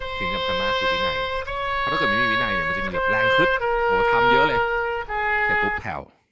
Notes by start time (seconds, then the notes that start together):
0.00 C5
1.46 C#5
2.92 C5
3.59 A#4
5.08 G#4